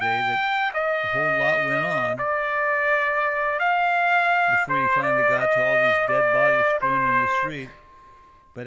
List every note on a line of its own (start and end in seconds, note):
0.00 0.71 G5
0.73 2.16 D#5
2.18 3.59 D5
3.59 4.66 F5
4.69 5.02 C5
5.02 5.38 D5
5.39 6.07 D#5
6.07 6.79 D5
6.81 7.53 C5